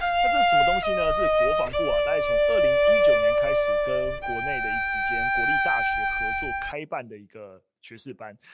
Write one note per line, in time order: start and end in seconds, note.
0.00 0.82 F5
0.82 1.67 D#5
1.72 4.20 D5
4.20 6.72 G5